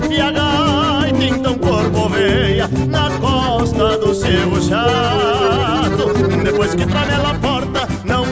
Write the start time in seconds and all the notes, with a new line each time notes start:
0.00 D#4
0.50 D4
1.04 C4
1.59 F3
2.13 G3
2.69 C3
3.22 C4
3.49 A#3
3.75 A3
4.02 G3
4.26 F3
4.81 A#3
5.08 G#3
5.38 G3
5.64 D#3
5.92 G#3
6.15 G3
6.41 G#3
6.71 F3